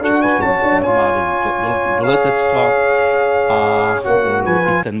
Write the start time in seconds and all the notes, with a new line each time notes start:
0.00 D4 F#4 A4 F#5
0.22 B4 G#5
0.41 C#4 C#5 A5
0.62 D4
0.82 C#4 F4 G#5
2.02 G#4 F5
4.04 A#3 F#4 F#5
4.43 F3 B4 G#5
4.64 F4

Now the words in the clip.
Československé armády, do letectva a e, i ten